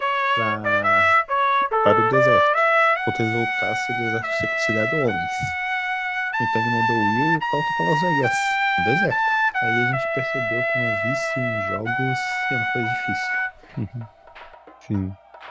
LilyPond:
\new Staff \with { instrumentName = "trumpet" } { \time 4/4 \tempo 4 = 142 cis''4. d''8 e''4 cis''4 | a'4 d''4 e''4 fis''4~ | fis''2 e''2 | fis''2. a''4~ |
a''4. ais''2 g''8~ | g''4. a''4 fis''4 e''8~ | e''1 | fis''1 | }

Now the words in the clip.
pra, para o deserto. Quando eles voltassem, eles iam ser considerados homens. Então ele mandou o Will e o Calton para Las Vegas, no deserto. Aí a gente percebeu como o vício em jogos é uma coisa difícil. Sim.